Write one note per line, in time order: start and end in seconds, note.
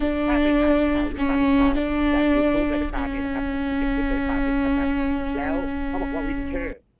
0.00 1.13 D4
1.17 1.74 C#4
1.74 2.91 D4
2.94 6.73 C#4